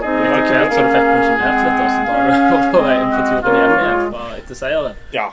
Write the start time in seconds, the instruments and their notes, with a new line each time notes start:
0.00 bassoon C4, clarinet D#4, oboe G#4, flute D#5
0.68 bassoon A#3, clarinet C#4, flute F5
1.37 bassoon G#3, clarinet C4, flute F#5
2.04 clarinet C#4, bassoon C#4, flute F5
2.74 bassoon G#3, clarinet C4, flute D#5
3.11 oboe F#4
3.41 bassoon A#3, clarinet C#4, oboe F4, flute C#5
3.77 bassoon G#3, clarinet F4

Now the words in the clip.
Men det etter hvert så du fikk konsumert litt, og så var du på, vei, på turen hjem igjen fra etter seieren, Ja.